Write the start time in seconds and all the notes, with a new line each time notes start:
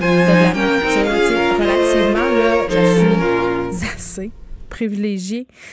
0.00 F3 F4 C5 G#5
0.26 D#4
0.52 A#3 C#4 A#4 G5
0.82 C4 D#4
1.03 C#4 F4 G#4 F5
1.35 A#4
1.60 A3 C5 D#5
2.15 A#3 A#4 C#5
2.68 F3 D#4 A4 C5
2.95 C#4 A#4
3.20 A#2 F4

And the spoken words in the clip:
t'as de la nourriture. Tu sais, relativement, là, je suis assez privilégiée.